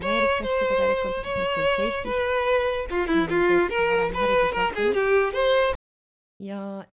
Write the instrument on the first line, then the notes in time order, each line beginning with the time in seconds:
violin
0.01 C#5
0.42 C5
1.23 C#5
2.04 B4
2.90 F4
3.07 E4
3.29 F4
3.69 A#4
4.14 B4
4.51 A#4
4.75 G#4
4.93 G4
5.33 C5